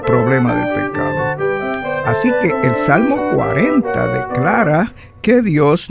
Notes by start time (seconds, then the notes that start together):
0.00 A3 A4 C5 E5
0.25 F#5
0.46 D4 D5 G5
0.70 G4
0.91 D3 C5 A5
1.17 F#4
1.37 G3 G4 B4 G5
1.59 C4 E5
1.81 B3 C5 D5
2.03 A3 E5 A5
2.25 B3 B4 D5
2.47 C4 A4 C5 E5
2.72 D4
2.90 E4 G4 G5
2.96 B4
3.14 D4 F#4 F#5
3.37 C#4 G4 A#4 E5
3.58 B3 B4
3.82 A#3 F#4 C#5 F#5
4.29 B3 B4 D5